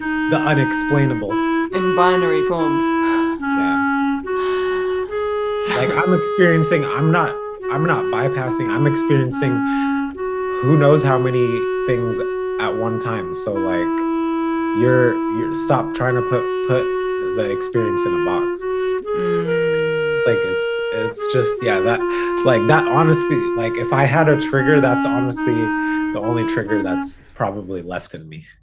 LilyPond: \new Staff \with { instrumentName = "clarinet" } { \time 4/4 \tempo 4 = 71 dis'4. e'8 fis'4 e'4 | cis'4 fis'4 gis'2~ | gis'4 fis'4 e'4 cis'4 | fis'1 |
e'2. fis'4~ | fis'4 f'4 fis'8 gis'8 ais'4~ | ais'4 gis'8 fis'8 f'2~ | f'8 dis'8 cis'4 dis'4 e'8 dis'16 cis'16 | }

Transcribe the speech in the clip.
the unexplainable. In binary forms. Yeah. So- Like I'm experiencing, I'm not I'm not bypassing, I'm experiencing who knows how many things at one time. So like you're you're stop trying to put put the experience in a box. Mm, Like it's it's just yeah, that like that honestly, like if I had a trigger, that's honestly the only trigger that's probably left in me.